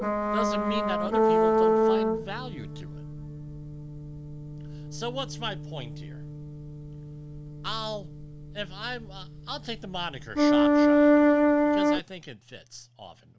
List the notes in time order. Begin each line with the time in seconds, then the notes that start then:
0.00 G#3
1.11 A3
2.17 D3
10.34 D4